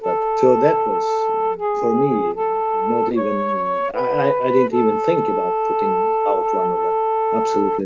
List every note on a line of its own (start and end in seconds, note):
0.00 1.55 A4
1.55 2.33 G#4
2.33 3.11 A4
3.13 3.91 C#5
3.93 4.69 B4
4.69 7.81 A4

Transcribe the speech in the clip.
but so that was for me not even. I, I didn't even think about putting out one of them. Absolutely